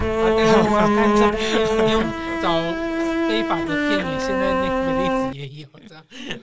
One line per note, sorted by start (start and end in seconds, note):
0.00 0.65 A3
0.67 1.33 G#3
1.33 2.00 A3
2.01 3.67 E4
3.67 4.00 D4
4.02 5.33 C4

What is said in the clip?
好，大家如果要看这部片，不用找 非法的片源，现在那个 Netflix 也有这样。